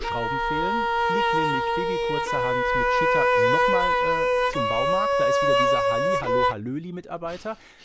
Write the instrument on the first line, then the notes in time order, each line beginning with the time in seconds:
violin
0.03 A#4
2.26 B4
4.53 C#5
6.25 B4